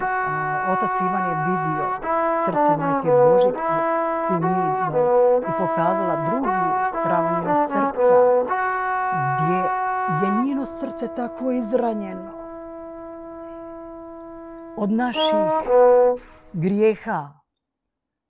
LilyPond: \new Staff \with { instrumentName = "trombone" } { \time 4/4 \tempo 4 = 119 fis'1 | e'4 d'8 cis'8 b4 e'4~ | e'8. fis'4 b4 e'4~ e'16~ | e'8. fis'4 e'4 d'8 cis'8 b16~ |
b8. fis'2.~ fis'16~ | fis'8. e'2.~ e'16~ | e'1~ | e'2 dis'4 b4 | }